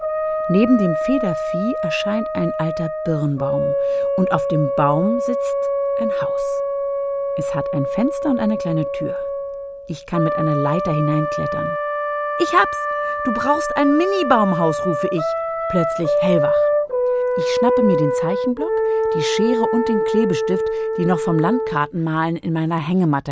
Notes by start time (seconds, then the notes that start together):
0.00 D#5
3.36 C#5
10.13 D5
15.17 E5
16.04 D5
16.89 B4
18.57 A4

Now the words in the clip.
Neben dem Federvieh erscheint ein alter Birnbaum, und auf dem Baum sitzt ein Haus. Es hat ein Fenster und eine kleine Tür. Ich kann mit einer Leiter hineinklettern. Ich hab's! Du brauchst ein Mini-Baumhaus, rufe ich, plötzlich hellwach. Ich schnappe mir den Zeichenblock, die Schere und den Klebestift, die noch vom Landkartenmalen in meiner Hängematte